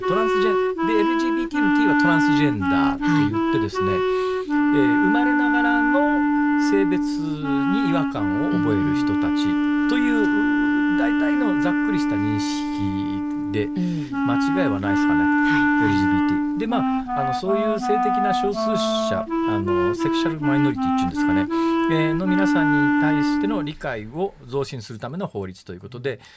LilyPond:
\new Staff \with { instrumentName = "clarinet" } { \time 4/4 \tempo 4 = 81 fis'4 e'4 d'4. cis'8 | d'8 e'8 fis'4 d'2~ | d'2 cis'4 d'4~ | d'1~ |
d'2. cis'4 | d'2~ d'8 c'8 b8 a8 | b4 a4 e'8 f'8 e'8 d'8 | c'8 d'8 e'4 d'2 | }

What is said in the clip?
うん、トランスジェンで LGBT の T はトランスジェンダーと言ってですね、はい、えー、生まれながらの性別に違和感を覚える人たち。という大体のざっくりした認識で 間違いはないですかね、はい、LGBT。でまああのそういう性的な少数者あのセクシャルマイノリティっていうんですかね、えー、の皆さんに対しての理解を増進するための法律ということで